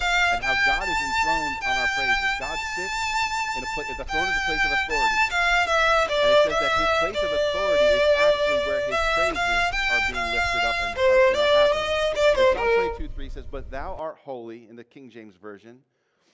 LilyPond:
\new Staff \with { instrumentName = "violin" } { \time 4/4 \tempo 4 = 148 f''4 g''4 a''2 | g''2 a''2~ | a''2 g''2 | a''4 f''4 e''4 d''4 |
e''4. d''2~ d''8~ | d''2 e''4 f''4 | g''4 f''2 c''4 | d''4 dis''4 d''8 c''8 ais'4 | }